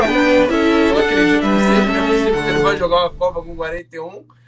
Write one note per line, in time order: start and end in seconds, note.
0.00 0.49 B3
0.00 0.48 D4
0.00 0.51 B4
0.00 0.45 G5
0.48 0.94 C#4
0.48 0.93 E4
0.48 1.42 A4
0.48 0.95 E5
0.93 1.62 D4
0.93 1.42 D4
0.93 1.41 F#5
1.41 1.87 G3
1.41 1.87 B4
1.41 2.32 E5
1.65 1.75 C#4
1.75 1.83 B3
1.83 2.33 A3
1.83 2.28 C#4
1.83 2.78 A4
2.32 2.79 D3
2.32 2.78 A3
2.32 2.78 F#5